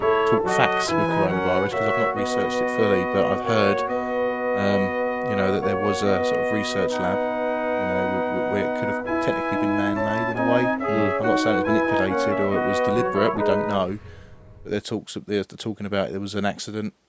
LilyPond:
<<
  \new Staff \with { instrumentName = "trumpet" } { \time 4/4 \tempo 4 = 139 cis''4 dis''4 gis''4 fis''4 | e''4 dis''2. | cis''4 dis''2.~ | dis''4 cis''4 dis''2 |
fis''1~ | fis''4 gis''2 a''4 | gis''4 e''4 fis''4 gis''4 | fis''8 e''8 dis''4 cis''4 b'4 | }
  \new Staff \with { instrumentName = "horn" } { \time 4/4 a'2 b'4 ais'8 b'8 | cis''4 b'2. | cis''4 b'2.~ | b'4 cis''4 b'2~ |
b'1~ | b'2. cis''4 | dis''4 cis''4. b'4. | cis''4 b'4. ais'8 gis'4 | }
  \new Staff \with { instrumentName = "trombone" } { \time 4/4 e'4 fis'4 e'8 dis'8 cis'4 | fis'1~ | fis'1~ | fis'1 |
dis'1~ | dis'4 e'2. | dis'4 gis'4 fis'4 e'8 dis'8 | cis'4 fis'4. e'8 dis'4 | }
  \new Staff \with { instrumentName = "tuba" } { \time 4/4 a4 fis4 e4 fis4 | ais4 b2. | ais4 b2.~ | b4 ais4 b2~ |
b1~ | b4 e'4 dis'4 cis'4 | c'4 cis'4 dis'4 e'4 | ais4 b4 fis4 gis4 | }
>>